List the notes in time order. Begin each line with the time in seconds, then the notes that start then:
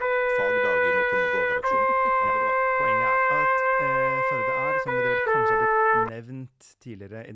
0.00 B4
1.63 C5
4.86 B4
5.26 A4